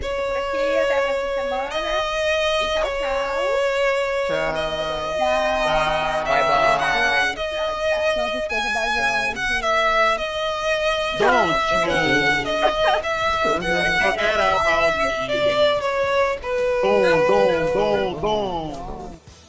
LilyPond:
\new Staff \with { instrumentName = "violin" } { \time 4/4 \tempo 4 = 106 cis''2. dis''4~ | dis''4 cis''2. | dis''2. e''4 | fis''4 dis''2 gis''4~ |
gis''8 fis''8 e''4 dis''2 | e''4 fis''4 dis''4 e''4 | fis''4 e''2 d''4 | cis''4 b'2. | }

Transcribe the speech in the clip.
A gente fica por aqui. Até a próxima semana. E tchau, tchau. Tchau. Tchau. Bye, bye. Tchau, tchau. Não se esqueça da Tchau. Don't you forget about me. Dom, dom, dom, dom.